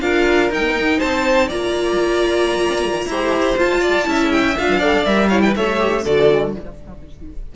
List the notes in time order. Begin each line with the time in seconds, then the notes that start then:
0.00 D4 F4 A#4 F5
0.50 D#4 G5
0.98 C4 C5 A5
1.46 A#3 F4 D5 A#5
3.05 E4 G4 C5
3.57 F4 A5
3.81 D5
4.04 C#4 E4 E5
4.31 G5
4.58 D4 F4 F5
4.78 A4 D5
5.05 G3 A#4 E5
5.28 E4 C#5 F5
5.41 B4 G5
5.55 A3 A4 C#5 E5
5.78 G4
6.03 D3 F#4 A4 D5